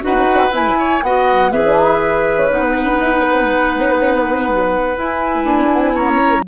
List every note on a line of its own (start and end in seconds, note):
0.00 0.51 D#4
0.00 0.49 F#4
0.00 0.78 B4
0.00 0.53 F#5
0.51 1.00 E4
0.51 1.01 E4
0.51 1.03 G#5
0.78 1.03 C#5
1.02 1.51 B3
1.02 1.50 F#4
1.02 1.51 D#5
1.02 1.52 F#5
1.50 2.49 E3
1.50 2.49 G#4
1.50 5.94 B4
1.50 2.50 E5
2.49 4.96 B3
2.49 4.95 D#4
2.49 4.97 F#5
4.97 5.44 E4
4.97 6.42 E4
4.97 5.96 G#5
5.44 5.93 D4
5.94 6.42 C#4
5.94 6.42 C#5
5.94 6.42 A#5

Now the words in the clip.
people sucking you off for a reason is there. There's a reason, because you're the only one that get